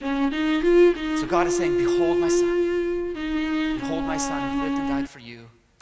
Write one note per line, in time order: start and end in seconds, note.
0.01 0.31 C#4
0.31 0.62 D#4
0.62 0.94 F4
0.95 1.27 D#4
1.28 3.15 F4
3.15 3.78 D#4
3.79 5.05 C#4